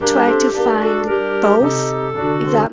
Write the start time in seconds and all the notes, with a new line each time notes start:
0.00 G3 A#3 D4 G4
0.25 A3 C4
0.53 A#3 D4 G4
0.78 A3 F#4 A4
1.05 G3 G4 A#4
1.60 C3 D#4 A4
2.14 D3 D4 F#4
2.44 C4